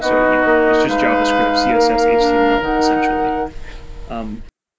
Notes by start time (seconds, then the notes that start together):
0.00 B3 D#4 F#4 D#5
0.44 A#3
0.87 G#3 B4 F5
1.71 A#3 A#4
2.17 D4
2.61 D#3 D#4 F#5